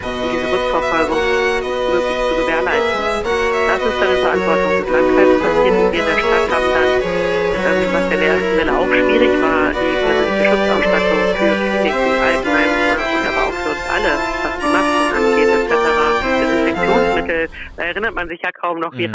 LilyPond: <<
  \new Staff \with { instrumentName = "violin" } { \time 4/4 \tempo 4 = 111 dis''4. e''8 fis''4 dis''4~ | dis''4 e''4 fis''8 e''8 dis''4 | cis''4 b'2 e''4 | dis''4 cis''2. |
b'2 d''2~ | d''2 e''4 f''4 | g''4 a''2 ais''4 | a''4 g''2 f''4 | }
  \new Staff \with { instrumentName = "viola" } { \time 4/4 b'2 cis''4 b'4~ | b'2 cis''4 b'4 | ais'4 fis'4 gis'8 a'8 b'8 cis''8 | dis''8 b'2~ b'8 ais'4 |
fis'2 b'2 | c''4 b'4 c''4 b'4 | c''2. d''4 | a'4 d''4 c''8 ais'8 a'4 | }
  \new Staff \with { instrumentName = "cello" } { \time 4/4 fis'1~ | fis'4 gis'4 fis'2~ | fis'4 dis'4 b4 gis'4 | fis'4 gis'4 fis'8 cis'8 fis'8 e'8 |
d'2 fis'4 g'4 | a'4 g'2 f'4 | e'8 g'8 f'2.~ | f'2 e'4 c'4 | }
  \new Staff \with { instrumentName = "bassoon" } { \time 4/4 b,4 b4 ais4 b4~ | b4 ais8 gis8 ais4 b4 | fis4 b4 e8 fis8 gis8 ais8 | b4 f4 fis2 |
b,2 b8 a8 g4 | fis4 g4 c'4 d'4 | e'4 f'4 e'4 d'4 | c'4 ais4 c'4 f4 | }
>>